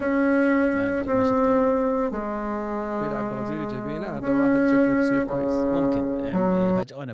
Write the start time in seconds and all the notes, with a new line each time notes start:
0.00 C#4
1.06 C4
2.11 G#3
4.20 C#4
5.26 C#3
6.32 F#3